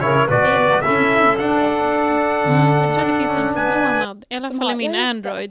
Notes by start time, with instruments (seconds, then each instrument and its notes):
0.00 double bass C#3, trombone E4, clarinet A#4, trumpet C#5
0.27 double bass B2, trombone F#4, clarinet B4, trumpet D5
0.55 double bass B3
0.81 double bass C#4, trombone E4, clarinet A4, trumpet E5
1.38 double bass D4, trombone D4, trumpet F#5
2.45 double bass D3
3.01 double bass D4
3.28 double bass C#4
3.54 double bass B3, clarinet B4, trumpet G#5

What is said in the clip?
Det är den här blinkande har ju ögonbryn. Mm, jag tror att det finns en förvånad, i alla som fall i min Android,